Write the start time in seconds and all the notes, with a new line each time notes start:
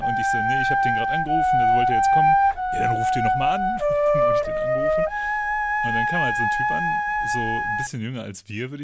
0.00 G5
1.26 F#5
1.89 G5
2.55 F#5
3.80 D5
4.43 D#5
5.06 G#5